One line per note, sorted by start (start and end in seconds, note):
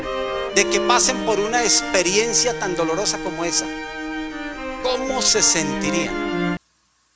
0.00 0.29 C4
0.00 0.53 G4
0.00 0.50 C5
0.00 0.49 D#5
0.29 0.51 A#3
0.49 1.01 G#3
0.49 1.05 F4
0.49 4.56 A#4
0.49 1.00 D5
1.02 1.27 G3
1.02 1.79 D#4
1.02 1.53 D#5
1.27 1.53 D#3
1.53 2.06 A#3
1.53 2.03 F5
1.79 2.02 D4
2.02 3.55 D#3
2.02 5.30 D#4
2.02 5.07 G5
3.55 4.31 D#4
4.31 4.55 D4
4.55 4.81 C4
4.55 5.31 C5
4.81 5.06 A#3
5.06 5.31 G#3
5.06 5.57 F5
5.31 5.56 A#3
5.31 5.58 D4
5.31 5.81 A#4
5.57 6.09 G3
5.57 6.08 D#4
5.57 5.82 D#5
5.81 6.07 C5
5.81 6.57 F5
6.07 6.32 G#3
6.07 6.57 D4
6.07 6.57 F4
6.32 6.57 F3